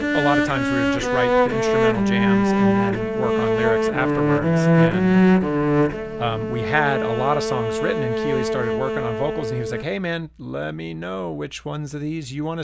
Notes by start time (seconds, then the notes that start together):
0.00 D4
0.50 C#4
1.02 B3
1.50 A3
1.94 G3
2.95 A3
3.93 D3
4.42 E3
4.93 F#3
5.41 D3
5.92 A3